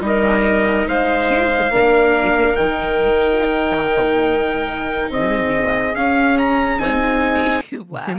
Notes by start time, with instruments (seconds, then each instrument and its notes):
0.00 bassoon G3, viola D#4, clarinet A#4, trumpet D#5
0.87 bassoon G#3, clarinet C5, trumpet F5
1.70 bassoon A#3, viola D4, clarinet A#4
2.55 bassoon D#3, viola D#4, trumpet G5
5.09 bassoon C4, clarinet G#4, trumpet D#5
5.94 viola C#4, bassoon C#4, trumpet F5
6.37 trumpet A#5
6.78 bassoon C4, viola D#4, trumpet G#5